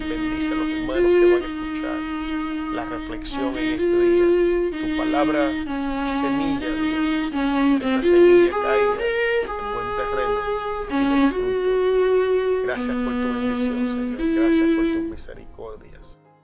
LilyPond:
\new Staff \with { instrumentName = "viola" } { \time 4/4 \tempo 4 = 127 dis'2 f'4 dis'4~ | dis'2. cis'8 dis'8 | f'2 dis'2 | cis'2 dis'4. cis'8~ |
cis'8 c'8 f'4 gis'4 ais'4 | gis'2. cis'4 | fis'2. b4~ | b2 e'2 | }